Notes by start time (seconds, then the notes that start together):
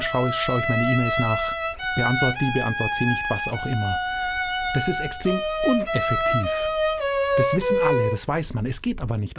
0.00 E5
1.78 F#5
2.35 G#5
3.53 F#5
5.24 D#5
5.86 E5
6.43 D#5
7.00 C#5
7.60 B4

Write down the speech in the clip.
schaue, schaue ich meine E-Mails nach, beantworte die, beantworte sie nicht, was auch immer. Das ist extrem uneffektiv. Das wissen alle, das weiß man. Es geht aber nicht